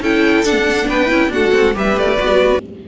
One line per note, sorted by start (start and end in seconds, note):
0.00 0.43 C#4
0.00 0.45 E4
0.00 0.87 A4
0.00 0.45 G5
0.44 0.87 D4
0.44 1.09 D4
0.44 0.88 F#5
0.87 1.09 B3
0.87 1.31 B4
0.87 1.31 G5
1.09 1.28 C#4
1.09 1.31 E4
1.28 1.50 D4
1.28 1.74 F#4
1.28 1.75 A4
1.28 1.75 F#5
1.53 1.75 C4
1.74 1.96 G3
1.74 2.17 G4
1.74 2.59 B4
1.74 1.99 E5
1.96 2.18 A3
1.96 2.59 D5
2.18 2.59 B3
2.18 2.59 F#4